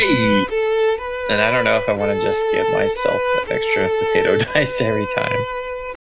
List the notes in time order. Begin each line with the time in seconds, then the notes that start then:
0.00 B4
0.50 A4
0.98 B4
1.99 A4
2.95 B4
3.46 A4
4.46 B4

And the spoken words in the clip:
hey. And I don't know if I want to just give myself the extra potato dice every time.